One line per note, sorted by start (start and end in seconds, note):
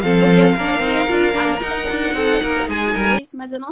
0.00 0.55 F3
0.00 0.56 C4
0.00 0.55 A4
0.00 1.59 F5
0.55 0.79 A#3
0.55 0.81 D4
0.55 2.14 A#4
0.79 1.06 C4
0.79 1.07 D#4
1.07 1.34 D4
1.07 1.32 F4
1.32 1.60 A#3
1.32 1.59 D4
1.60 3.19 D#4
1.60 1.88 D#4
1.60 2.68 F#5
1.89 2.13 D4
2.13 2.40 C4
2.13 2.42 A4
2.42 2.68 A#3
2.42 2.69 A#4
2.68 2.94 G#3
2.68 2.94 G#4
2.68 3.19 G#5
2.94 3.19 G3
2.94 3.19 A#4